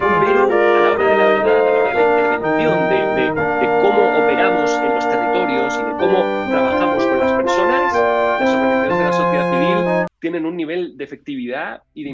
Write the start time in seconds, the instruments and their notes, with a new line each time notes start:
0.00 tuba G#3, trombone F4, horn G#4, trumpet D5
0.25 horn G4, trumpet C5
0.48 horn F4, trombone A#4, trumpet D5
0.93 tuba G3, trombone D#4, horn A#4, trumpet D#5
1.42 tuba A3, horn C5, trumpet F5
1.94 tuba A#3, trombone D4, horn A#4
2.40 tuba D#3, trombone D#4, trumpet G5
2.65 tuba F3
2.88 tuba G3
3.12 tuba D#3
3.35 tuba A#3, trombone D4, trumpet F5
5.97 tuba G3, horn B4, trumpet G5
6.45 tuba C4, trombone E4, horn C5
6.69 tuba D4, trombone F4
6.96 tuba E4, trombone G4
7.19 tuba C4, trombone E4
7.43 tuba F4, trombone F4, trumpet A5
7.91 tuba A#3, horn D5, trumpet G5
8.39 tuba C4, trombone E4, horn C5
8.88 tuba F3, trombone F4, trumpet A5
9.10 trumpet G#5
9.84 trombone D#4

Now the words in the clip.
pero a la hora de la verdad, a la hora de la intervención, de, cómo operamos en los territorios y de cómo trabajamos con las personas, las organizaciones de la sociedad civil tienen un nivel de efectividad y de mm.